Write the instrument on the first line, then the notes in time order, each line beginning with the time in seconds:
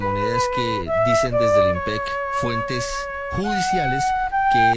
flute
0.00 B4
0.86 E5
1.31 D5
1.73 C#5
3.43 F#5
4.31 G5